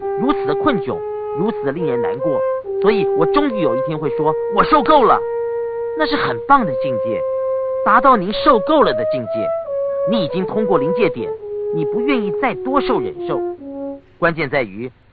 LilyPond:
\new Staff \with { instrumentName = "horn" } { \time 4/4 \tempo 4 = 137 g'2 gis'2 | ais'4 c''4 g'2 | c''4 ais'2.~ | ais'2. c''4~ |
c''2. cis''4 | dis''4 e''4 cis''4. b'16 a'16 | b'4. a'8 gis'2~ | gis'8 fis'4. f'4 cis'4 | }